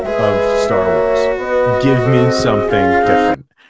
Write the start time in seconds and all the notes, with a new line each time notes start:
0.00 G#3 G#4 B4 E5
0.68 A#3 F#4 C#5
1.37 B3 B4 D#5
2.03 C4 A4
2.35 G#4
2.68 C#4 F4 F5
3.02 C4 D#4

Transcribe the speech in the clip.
of Star Wars. Give me something different.